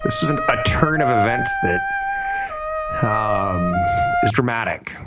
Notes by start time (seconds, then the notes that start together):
0.00 D#5
0.95 F5
1.26 G5
2.49 D#5
3.73 F5